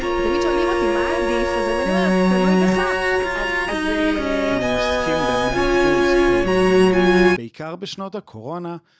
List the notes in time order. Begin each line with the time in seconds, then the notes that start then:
0.00 A#3 F4 C#5 A#5
1.84 F#3 F#4
2.75 F#4
3.23 F4
3.67 D#4 D#5
4.17 C#4
4.61 B3 G#5
5.53 C#4 F4 C#5
6.44 F#3 F#4 A#5
6.91 F4 G#5